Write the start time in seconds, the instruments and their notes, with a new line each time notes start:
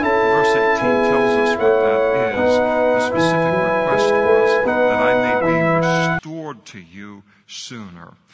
0.00 tuba C#4, trombone E4, horn A4, trumpet A5
0.78 tuba B3, horn G#4, trumpet G#5
1.58 tuba A3, horn C#5, trumpet F#5
2.31 tuba B3, trombone D#4, horn B4
3.10 tuba E3, trombone E4, trumpet G#5
3.50 tuba F#3
3.90 tuba G#3
4.24 tuba A3
4.64 tuba B3, trombone D#4, trumpet F#5
5.41 tuba E3, trombone E4, trumpet E5
5.81 trumpet F#5